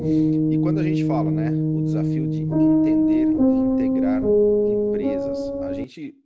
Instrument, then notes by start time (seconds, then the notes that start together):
tuba
0.00 D#3
2.51 D#4
3.37 C4
4.21 G#3
5.01 C#4